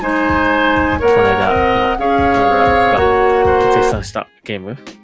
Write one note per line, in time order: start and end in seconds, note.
0.00 0.99 G#3
0.00 0.99 D#4
0.00 0.98 C5
0.00 0.98 G#5
0.98 1.48 A#3
0.98 1.97 A#4
0.98 1.47 C#5
0.98 1.99 F#5
1.47 1.97 C4
1.47 1.97 D#5
1.98 2.47 C#4
1.98 2.96 G#4
1.98 3.45 C#5
1.98 2.94 F5
2.49 2.96 C4
2.94 3.92 A#3
2.94 3.92 F#4
2.94 3.92 F#5
3.45 3.92 C5